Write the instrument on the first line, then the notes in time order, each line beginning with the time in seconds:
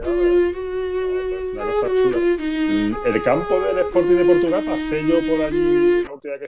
viola
0.05 F4
0.53 F#4
1.59 G#4
1.85 F#4
2.13 F4
2.38 D#4
2.91 G#4
3.93 F4
4.48 D#4
5.51 F4